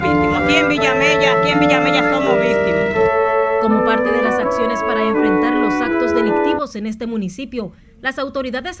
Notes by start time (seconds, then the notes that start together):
0.00 D4 F4 A4 F5
0.38 G4 B4
0.74 A3 A4 C#5 E5
1.50 D4 D5 F5
2.19 G3 A#4 E5
2.93 A3 A4 C#5
3.66 B3 B4 D5
4.04 G#4
4.23 F#4
4.41 C#4 E4 C#5
4.78 A4
5.12 D4 F#4 B4
5.50 G#4
5.68 F#4
5.84 E4 G#4
6.26 D4